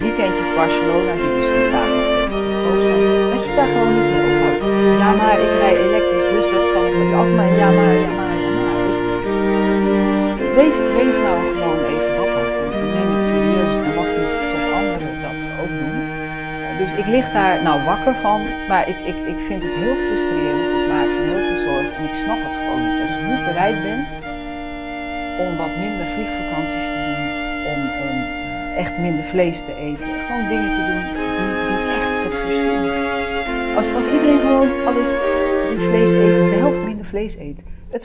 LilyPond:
<<
  \new Staff \with { instrumentName = "violin" } { \time 4/4 \tempo 4 = 52 ais'4 c''8 d''8 dis''4 f''4 | dis''4 d''4 c''4 ais'4~ | ais'4 c''4 d''4 dis''4 | f''4 g''2.~ |
g''4 ais''4. gis''8 g''4~ | g''4 f''2.~ | f''2 g''4 gis''4 | f''4. dis''8 cis''4 c''4 | }
  \new Staff \with { instrumentName = "violin" } { \time 4/4 f'2 ais'2~ | ais'8 c''4 ais'4 a'8 f'4 | g'4 f'2 g'4 | gis'8 ais'2.~ ais'8~ |
ais'1~ | ais'1~ | ais'2. gis'4~ | gis'4 f'4. g'8 a'4 | }
  \new Staff \with { instrumentName = "viola" } { \time 4/4 d'4 c'4 g'4 f'4 | g'8 f'2 dis'8 d'4 | dis'8 d'8 c'4 ais4. dis'8~ | dis'8 d'8 dis'2.~ |
dis'4 f'2 dis'4~ | dis'4 d'2.~ | d'2 dis'2 | cis'4 c'4 cis'8 dis'8 f'4 | }
  \new Staff \with { instrumentName = "cello" } { \time 4/4 ais4 a4 g4 d4 | g8 a8 ais4 f4 ais,4 | g4 a4 ais4 g4 | ais4 dis2. |
dis'4 d'2 dis'4 | dis4 ais2.~ | ais2 dis'4 c'4 | cis'4 a4 ais4 f4 | }
>>